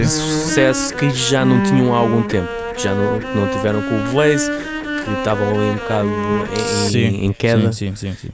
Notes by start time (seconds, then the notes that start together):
0.03 D#3
0.48 D#4
0.68 C#4
0.93 B3
1.16 A#3
1.38 G3
1.83 G#3
2.32 A#3
2.75 B3
3.22 C4
3.68 C#4
4.14 D4
4.63 D#4
4.84 D4
5.05 C4
5.31 B3
5.54 C4
5.77 A#3
6.00 G#3
6.46 A#3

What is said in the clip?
de sucesso que já não tinham há algum tempo. Que já não, que não tiveram com o Blaze, que estavam ali um bocado em, sim, em queda sim, sim,